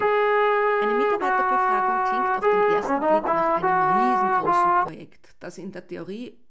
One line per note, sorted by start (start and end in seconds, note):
0.00 1.20 G#4
1.20 2.41 F#4
2.41 2.82 G#4
2.86 3.01 C#4
3.01 3.21 D#4
3.26 3.62 E4
3.62 4.43 F#4
4.46 4.86 F4